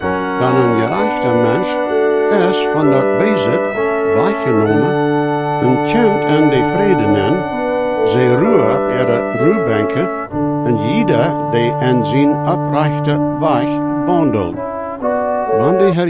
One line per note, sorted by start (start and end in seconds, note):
0.00 0.95 F#3
0.00 0.93 C#4
0.00 0.93 A#4
0.00 2.81 F#5
0.93 1.88 B3
0.93 3.74 D4
0.93 1.86 B4
1.86 2.80 A3
1.86 2.80 F#4
2.80 3.73 G3
2.80 3.74 B4
2.80 4.65 E5
3.74 4.67 A3
3.74 4.69 C#4
3.74 7.49 A4
4.65 6.54 D3
4.65 9.38 D4
4.65 8.40 F#5
6.55 7.02 D4
7.05 7.51 C#4
7.51 7.96 B3
7.51 9.37 B4
7.96 8.43 A3
8.43 9.36 G3
8.43 10.28 E5
9.36 10.30 A3
9.36 10.30 C#4
9.36 14.99 A4
10.28 13.11 D3
10.28 14.52 D4
10.28 15.90 F#5
13.11 14.52 D4
14.53 15.00 C#4
14.53 14.99 E4
15.00 15.46 B3
15.00 15.93 F#4
15.00 15.47 D5
15.46 15.93 A3
15.46 15.93 C#5